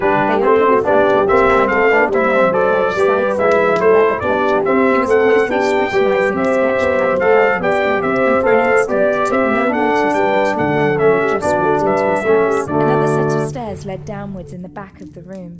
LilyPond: <<
  \new Staff \with { instrumentName = "trumpet" } { \time 4/4 \tempo 4 = 142 b'4 c''4 d''4 e''4 | f''4 e''4 d''2 | e''4 c''4 d''4 e''4 | fis''4 g''2 e''4~ |
e''4 f''4 g''4 e''4 | f''4 d''4 e''4 fis''4 | g''4 fis''4 e''4 d''4 | e''2 d''2 | }
  \new Staff \with { instrumentName = "horn" } { \time 4/4 g'4. fis'8 g'2 | a'8 b'8 c''2 b'4~ | b'4 a'4 g'2 | a'4 g'4 b'4 c''4~ |
c''2 d''4 c''4~ | c''4 d''4 c''8 b'8 a'4 | b'4 a'4. g'8 fis'4 | b'4 a'8 g'8 fis'2 | }
  \new Staff \with { instrumentName = "trombone" } { \time 4/4 d'4 c'4 d'4 c'4~ | c'8 d'8 e'8 c'8 a'4 g'4 | e'2 d'4 c'4~ | c'4 d'4 g'2~ |
g'4 a'4 g'2 | a'4 g'2 d'4~ | d'2 cis'4 d'4~ | d'4 cis'4 a2 | }
  \new Staff \with { instrumentName = "tuba" } { \time 4/4 g4 a4 b4 ais4 | a4 g4 fis4 g4 | gis4 a4 b4 c'4 | a4 b4 g4 c'4 |
b4 a4 b4 c'4 | a4 b4 c'4 d'4 | g4 d4 a4 b8 a8 | g4 a4 d2 | }
>>